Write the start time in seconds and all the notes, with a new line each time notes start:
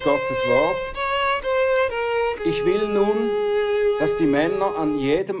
0.00 C5
0.94 C#5
1.43 C5
1.89 A#4
2.38 G#4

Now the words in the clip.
Gottes Wort, ich will nun, dass die Männer an jedem